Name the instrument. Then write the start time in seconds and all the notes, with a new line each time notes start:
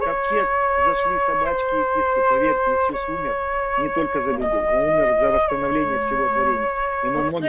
flute
0.00 C#5
1.45 C5
2.92 C#5
4.39 D#5
5.48 C#5